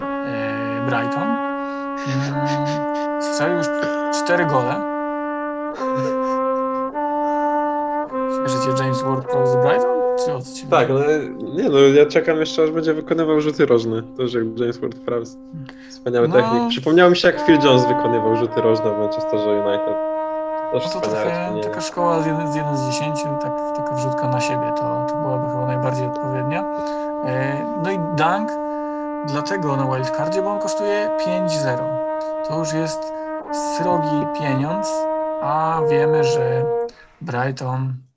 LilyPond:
\new Staff \with { instrumentName = "trombone" } { \time 4/4 \tempo 4 = 52 cis'2 d'2~ | d'4 c'4 d'4 c'4 | b4 c'2.~ | c'2. d'4 |
dis'2. d'4~ | d'1~ | d'2 dis'2~ | dis'4 d'4 dis'4 ais4 | }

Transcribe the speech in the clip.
e, Brighton. Mm, strzelił już cztery gole. Śmieszy cię James Ward-Prowse z Brighton? Czy o co ci Tak, no, nie no, ja czekam jeszcze, aż będzie wykonywał rzuty rożne. To już jak James Ward-Prowse. Wspaniały No. technik. Przypomniało mi się, jak Phil Jones wykonywał rzuty rożne w Manchesterze United. Też No to trochę taka szkoła z 1 z, jeden z 10, tak, taka wrzutka na siebie, to, to byłaby chyba najbardziej odpowiednia. E, No i Dunk dlatego na wildcardzie, bo on kosztuje 5-0. To już jest srogi pieniądz, a wiemy, że Brighton